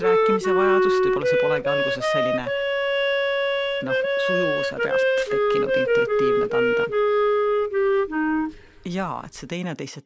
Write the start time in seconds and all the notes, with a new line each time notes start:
0.00 A4
0.41 F#4
1.20 B4
1.64 C#5
1.99 D#5
2.45 C#5
3.86 C5
4.03 C#5
4.77 A#4
4.88 C5
5.27 G#4
5.66 C5
5.86 A#4
6.06 G#4
6.49 A#4
6.89 G#4
7.70 G4
8.07 D#4